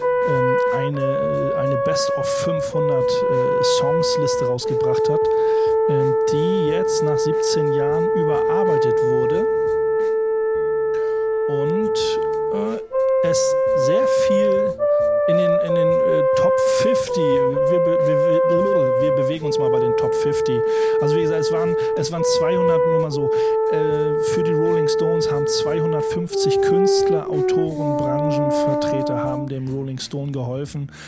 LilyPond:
\new Staff \with { instrumentName = "horn" } { \time 4/4 \tempo 4 = 65 b'4 cis''2 b'4~ | b'4 a'2.~ | a'1~ | a'2 c''2 |
d''4 c''4. b'8 c''4~ | c''4 a'2. | b'4 a'2.~ | a'8 g'4 fis'8 d'2 | }